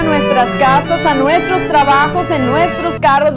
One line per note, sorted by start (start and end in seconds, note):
0.00 0.43 G3
0.00 0.85 G4
0.00 0.42 B4
0.00 0.42 D5
0.42 0.64 F#3
0.42 0.84 C#5
0.42 0.85 E5
0.64 0.85 E3
0.84 1.29 D3
0.84 2.97 A4
0.84 1.27 D5
0.84 1.25 F#5
1.25 1.72 C#3
1.25 1.71 E5
1.25 1.68 G5
1.72 2.15 D3
1.72 2.15 D5
1.72 2.15 F#5
2.15 2.97 A3
2.15 2.97 C#5
2.15 2.97 E5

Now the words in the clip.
a nuestras casas, a nuestros trabajos, en nuestros carros,